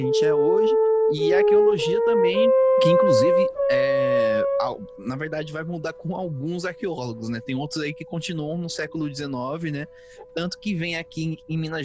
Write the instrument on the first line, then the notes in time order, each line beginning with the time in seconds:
horn
0.00 A4
1.17 G#4
1.78 A#4
2.34 C5
3.55 C#5
4.72 B4